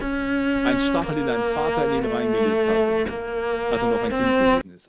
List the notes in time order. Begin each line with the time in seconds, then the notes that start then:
0.00 C#4
1.02 A#3
2.02 A3
3.08 A#3
4.10 C4